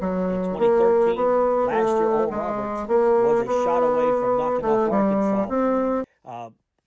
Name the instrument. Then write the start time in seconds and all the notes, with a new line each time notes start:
bassoon
0.00 F#3
0.58 A#3
1.15 B3
1.69 A3
2.30 G#3
2.87 A#3
3.45 B3
4.61 A3
4.90 G3
5.48 C4